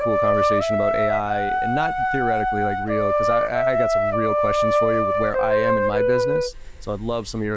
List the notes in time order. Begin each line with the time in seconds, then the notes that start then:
0.00 D5
0.60 E5
1.25 F#5
2.87 D5
3.52 E5
4.11 D5
5.33 C5
5.91 B4